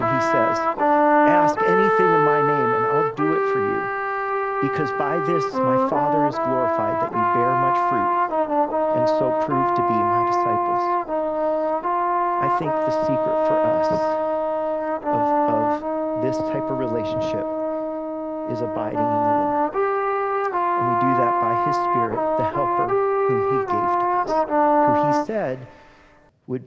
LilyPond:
\new Staff \with { instrumentName = "trombone" } { \time 4/4 \tempo 4 = 76 e'4 d'4 a'2 | g'2. c'8 d'8 | e'4 f'4. dis'16 d'16 dis'4 | f'2 dis'4 f'4 |
dis'2. d'4 | dis'1 | d'4 g'4 f'2 | dis'8 f'8 g'4 f'8. dis'16 d'4 | }